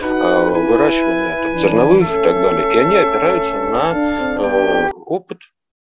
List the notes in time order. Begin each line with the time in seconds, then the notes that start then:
0.00 D#4 F#4 B4 F#5
0.52 E4 G#5
1.52 E3 D4
2.00 A3 C#4 A4 E5
3.88 D4 F5
4.18 C4
4.41 B3 G4 G5